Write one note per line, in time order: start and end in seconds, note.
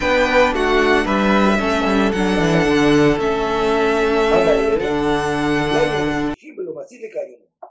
0.00 0.52 B3
0.00 1.59 D4
0.00 0.54 B4
0.00 0.53 G5
0.52 1.05 A3
0.52 1.04 F#4
0.52 1.06 F#5
1.04 1.59 G3
1.04 1.58 B4
1.04 2.12 E5
1.59 1.85 A3
1.59 2.12 C#4
1.59 6.34 A4
1.85 2.12 G3
2.12 2.39 F#3
2.12 3.19 D4
2.12 3.18 F#5
2.39 2.65 E3
2.65 3.17 D3
3.17 4.77 A3
3.17 4.78 C#4
3.17 4.79 E5
4.78 6.34 D3
4.78 6.34 D4
4.78 6.34 F#5